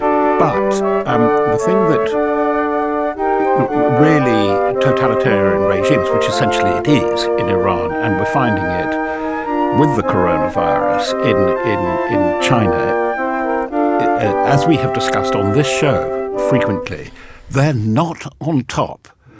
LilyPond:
<<
  \new Staff \with { instrumentName = "flute" } { \time 4/4 \tempo 4 = 114 d''4. e''8 fis''4 e''4 | fis''2 g''4 fis''4 | g''8 f''8 dis''4 d''4 dis''4 | f''4 d''2 g''4~ |
g''4. gis''8 ais''4 gis''4 | g''8 f''8 dis''4 a''2 | g''2 f''4 g''8 f''8 | e''2. d''4 | }
  \new Staff \with { instrumentName = "saxophone" } { \time 4/4 a'4 b'8 cis''8 d''4 cis''4 | d''2 ais'8 c''8 d''4~ | d''4 c''4 b'4 c''4~ | c''4 ais'2.~ |
ais'2. c''4 | d''4 c''2 d''4~ | d''4 c''8 ais'8 a'4 g'4~ | g'1 | }
  \new Staff \with { instrumentName = "horn" } { \time 4/4 fis'4 g'4 a'2~ | a'2 g'4 a'4 | g'1 | f'2. dis'4~ |
dis'2 f'4 dis'4 | d'4 g'4 f'2~ | f'4 e'4 f'4 d'4 | c'2. d'4 | }
  \new Staff \with { instrumentName = "bassoon" } { \time 4/4 d'4 g4 d4 a4 | d'2 dis'4 d'8 c'8 | b4 c'4 g4 c'8 ais8 | a4 ais2 dis'4~ |
dis'2 d'4 c'4 | b4 c'4 f'8 e'8 d'8 c'8 | ais4 c'4 d'4 b4 | c'2. b4 | }
>>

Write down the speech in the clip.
But um, the thing that really totalitarian regimes, which essentially it is in Iran, and we're finding it with the coronavirus in in in China, uh, as we have discussed on this show frequently, they're not on top